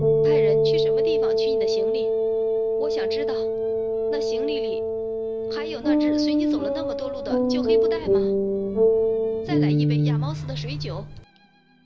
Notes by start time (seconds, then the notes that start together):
0.00 A3
5.83 D4
6.57 C#4
7.29 B3
7.64 A3
8.06 G3
8.75 A3
9.47 D3